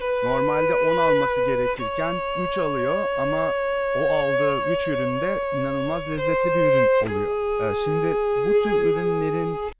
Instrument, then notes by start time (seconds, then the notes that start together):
violin
0.00 B4
1.78 C#5
6.17 C5
7.07 G#4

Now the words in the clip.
Normalde 10 alması gerekirken 3 alıyor ama o aldığı 3 üründe inanılmaz lezzetli bir ürün oluyor. Ee, şimdi bu tür ürünlerin